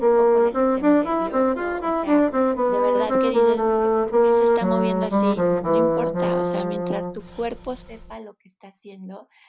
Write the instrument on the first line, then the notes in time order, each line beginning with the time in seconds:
bassoon
0.00 A#3
0.53 C4
0.81 D4
1.04 E4
1.32 C4
1.55 F4
1.81 E4
2.06 D4
2.32 C4
2.55 B3
3.08 C4
3.33 A#3
3.56 A3
4.11 A#3
4.60 F#3
5.10 G3
5.36 F3
5.62 E3
6.13 F3